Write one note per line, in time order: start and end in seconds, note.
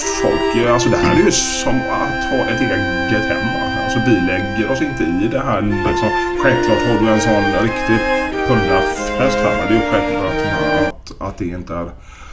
0.00 0.65 E4
0.00 0.65 G4
0.00 0.66 G4
0.00 0.66 A#5
0.65 1.30 F4
0.65 1.31 F4
0.65 6.35 C5
0.65 1.30 A5
1.30 5.69 C4
1.30 5.68 E4
1.30 5.70 G5
5.68 6.99 F4
5.68 6.35 F4
5.68 6.35 A5
6.35 7.02 D4
6.35 7.65 A#4
6.35 7.02 A#5
7.02 7.65 D#4
7.02 9.61 D#4
7.02 7.67 G5
7.65 8.30 C4
7.65 8.30 C5
7.65 8.32 G#5
8.31 8.96 A#3
8.31 8.96 G4
8.31 8.95 G5
8.95 9.61 G#3
8.95 9.60 C5
8.95 10.25 F5
9.60 10.25 A#3
9.60 10.27 D4
9.60 10.90 A#4
10.25 10.90 D#3
10.25 10.58 D#4
10.25 10.90 G5
10.58 10.90 D4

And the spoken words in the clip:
folk... Alltså det här är ju som att ha ett eget hem. Va? Alltså vi lägger oss inte i det här liksom. Självklart har du en sån riktig pundarfest här va. Det är ju självklart att, man, att, att det inte är